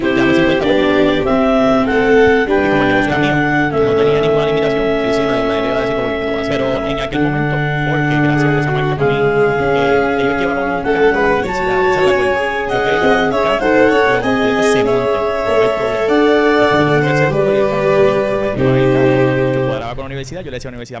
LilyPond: <<
  \new Staff \with { instrumentName = "clarinet" } { \time 4/4 \tempo 4 = 97 c''4 d''4 e''4 fis''4 | g''4 fis''4 e''2~ | e''2.~ e''8 fis''8~ | fis''2~ fis''8 f''4.~ |
f''4. fis''4 a''4 gis''8~ | gis''8 fis''4 e''8 fis''4 gis''4 | e''2 fis''2 | d''2 c''2 | }
  \new Staff \with { instrumentName = "violin" } { \time 4/4 g'2. a'4 | b'4 a'2.~ | a'1~ | a'4. gis'8 fis'8 gis'4.~ |
gis'4. a'8 b'8 cis''4.~ | cis''8 dis''4 cis''8 c''8 cis''8 dis''4 | cis''2 d''4. c''8 | b'2 g'2 | }
  \new Staff \with { instrumentName = "viola" } { \time 4/4 e'4 d'4 c'2 | d'2 cis'2~ | cis'2.~ cis'8 d'8~ | d'2~ d'8 gis4 cis'8~ |
cis'2~ cis'8 fis'4. | gis'2 a'4 gis'4~ | gis'4 a'2. | g'2 dis'2 | }
  \new Staff \with { instrumentName = "tuba" } { \time 4/4 c'4 b4 c'4 a4 | g4 d4 a2~ | a2.~ a8 d8~ | d2~ d8 cis4 cis'8~ |
cis'4. a8 gis8 fis4 cis'8~ | cis'4 c'8 cis'8 dis'8 cis'8 c'4 | cis'4 a4 d'4 d4 | g2 c2 | }
>>